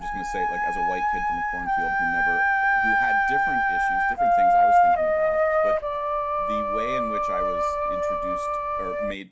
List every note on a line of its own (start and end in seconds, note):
0.00 1.65 G#5
1.65 4.15 G5
4.16 4.95 F5
4.95 5.79 D#5
5.81 9.14 D5